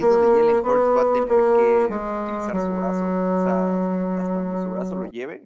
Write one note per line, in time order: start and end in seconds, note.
0.00 0.63 A#3
0.63 1.26 B3
1.28 1.89 A#3
1.89 2.52 G#3
2.52 5.07 F#3